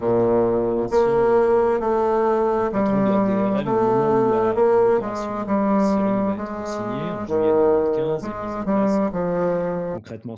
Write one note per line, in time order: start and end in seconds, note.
0.00 0.88 A#2
0.90 1.80 A#3
1.80 2.71 A3
2.72 3.63 G3
3.64 4.55 A3
4.55 5.00 A#3
5.00 5.45 G#3
5.46 6.36 G3
6.36 7.27 G#3
7.27 8.18 D#3
8.22 8.65 G#3
8.65 9.10 G3
9.12 9.98 F3